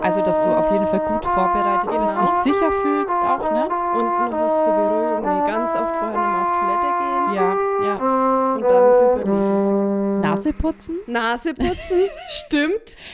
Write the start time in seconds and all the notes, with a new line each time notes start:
0.00 D#4
1.24 F4
1.90 D#4
2.15 F4
2.48 G4
3.08 F4
3.42 D#4
3.69 F4
4.30 D#4
5.24 D4
5.52 E4
6.15 F4
7.36 G4
7.98 C4
8.60 B3
9.22 G3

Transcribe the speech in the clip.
Also, dass du auf jeden Fall gut vorbereitet Genau. bist, dich sicher fühlst auch, ne? Und noch was zur Beruhigung. Nee, ganz oft vorher nochmal auf Toilette gehen Ja, ja. und dann überleben. Nase putzen. Nase putzen, stimmt.